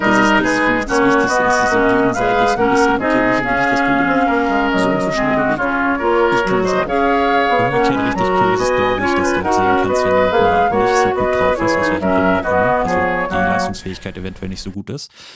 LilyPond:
<<
  \new Staff \with { instrumentName = "flute" } { \time 4/4 \tempo 4 = 140 dis''4 b'4 cis''4 dis''4~ | dis''4 f''4 fis''4 dis''4 | f''2. dis''4~ | dis''4 cis''2~ cis''8 dis''8 |
f''2 fis''8 gis''8 ais''4 | gis''2 fis''4 dis''4 | f''4 fis''4 dis''4 cis''4 | e''4 dis''4 cis''2 | }
  \new Staff \with { instrumentName = "oboe" } { \time 4/4 ais'4 gis'4 fis'2~ | fis'4 b'4 ais'4 gis'4~ | gis'2 ais'2 | gis'8 fis'8 f'4 ais'4. c''8 |
cis''2~ cis''8 b'8 ais'4 | dis''4 cis''8 b'8 ais'4 b'4~ | b'4 cis''4 b'4 gis'4 | ais'4 fis'4 gis'4 fis'4 | }
  \new Staff \with { instrumentName = "clarinet" } { \time 4/4 dis'2 cis'4 b4 | cis'4 gis'4 cis'4 dis'4 | cis'1 | c'4 cis'4 f'4 fis'4 |
gis'2 cis'4 fis'4~ | fis'4 f'4 fis'2 | gis'4 fis'2 e'8 dis'8 | cis'4 b2 ais4 | }
  \new Staff \with { instrumentName = "bassoon" } { \time 4/4 g4 gis4 ais4 b4 | ais4 gis4 ais4 c'4 | cis'4. c'8 ais8 gis8 fis4 | gis4 cis4 ais4 fis4 |
cis'4. b8 ais8 gis8 fis4 | b4 cis'4 dis'8 cis'8 b4 | ais8 gis8 ais4 b4 e4 | fis4 b4 f4 fis4 | }
>>